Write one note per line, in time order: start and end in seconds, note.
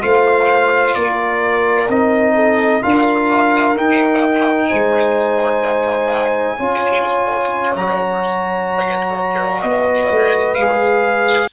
0.00 0.95 A3
0.00 1.88 F4
0.00 0.96 C5
0.00 0.94 F5
0.94 1.88 A#3
0.94 2.34 A#4
0.94 1.88 D5
1.88 2.82 C4
1.88 2.82 D#4
1.88 2.82 D#5
2.34 2.81 A4
2.82 3.76 D4
2.82 3.75 F4
2.82 4.69 A#4
2.82 3.76 F5
3.76 4.70 D#4
3.76 6.58 D#4
3.76 4.68 G5
4.68 6.59 G#3
4.68 6.56 C5
4.68 7.73 G#5
6.56 7.75 C#4
6.56 7.76 F4
6.56 9.61 C#5
7.75 9.62 F#3
7.75 10.57 F#4
7.75 9.61 A#5
9.61 10.09 B3
9.61 11.47 B4
9.61 10.54 D#5
10.10 10.56 A3
10.54 11.47 G#3
10.54 11.47 G#4
10.54 11.47 F5